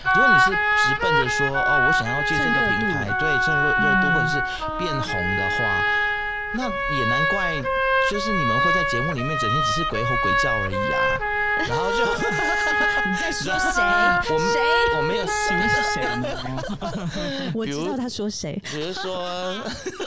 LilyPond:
\new Staff \with { instrumentName = "oboe" } { \time 4/4 \tempo 4 = 118 fis'4 gis'4 ais'8 gis'8 fis'4 | gis'2 fis'2~ | fis'4 dis'4 gis'2~ | gis'4 cis''2 c''4 |
cis''2 dis''4. cis''8~ | cis''4 c''4 gis'4 ais'4 | gis'2~ gis'8 fis'8 f'4 | ais'2 gis'2 | }